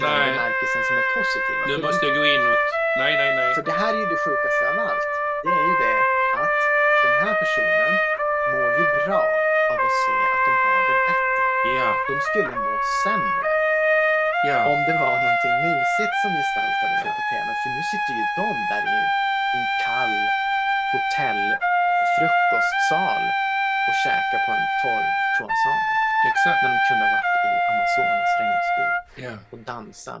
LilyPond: \new Staff \with { instrumentName = "trumpet" } { \time 4/4 \tempo 4 = 66 c''2 d''4 e''4 | d''2 c''4 d''4 | dis''4 d''4 dis''8. c''4~ c''16~ | c''4~ c''16 cis''16 dis''16 cis''4 dis''4 f''16~ |
f''4.~ f''16 g''4 gis''4~ gis''16~ | gis''8. g''2. f''16~ | f''4 g''2. | a''4 g''4 f''2 | }